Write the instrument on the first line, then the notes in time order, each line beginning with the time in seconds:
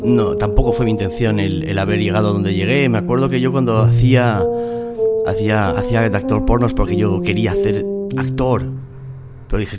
tuba
0.00 G#3
0.62 A#3
1.24 D#3
1.85 F3
3.75 A#2
4.34 A#3
4.95 A3
5.64 B3
6.22 C4
6.86 F3
7.49 G3
8.10 C3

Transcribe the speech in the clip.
no, tampoco fue mi intención el, haber llegado donde llegué. Me acuerdo que yo cuando hacía, hacía, hacía de actor pornos porque yo quería hacer actor. Pero dije,